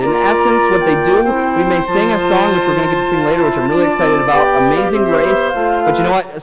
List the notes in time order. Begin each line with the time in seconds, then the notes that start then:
0.00 A#3 F4 D5 A#5
0.79 G5
1.23 C4 E4 C5
1.86 F3 F4 A5
3.07 F4
3.38 E4
3.70 D4 D5
3.97 C4
4.30 B3 G4 G5
4.75 F5
4.92 C4 C5 E5
5.22 B3
5.48 A3 F4 F5
5.84 B4